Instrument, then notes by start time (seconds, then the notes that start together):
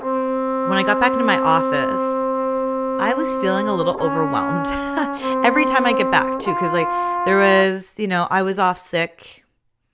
trombone
0.00 C4
3.99 C#4
5.20 C4
6.45 F4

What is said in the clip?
when I got back into my office, I was feeling a little overwhelmed every time I get back too cuz like there was, you know, I was off sick